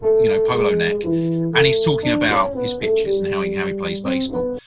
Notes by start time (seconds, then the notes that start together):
0.01 A3
0.52 G#3
1.04 E3
1.53 A3
2.02 D4
2.31 C#4
2.55 B3
2.81 A3
3.04 G3
4.04 C4
4.32 B3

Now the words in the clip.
you know, polo neck, and he's talking about his pitches and how he how he plays baseball.